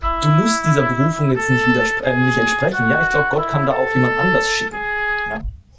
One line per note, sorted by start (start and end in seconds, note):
0.02 1.34 E4
1.34 2.02 A4
2.03 2.71 G#4
2.71 3.36 F#4
3.36 3.70 E4
3.70 4.71 A4
4.71 5.39 G#4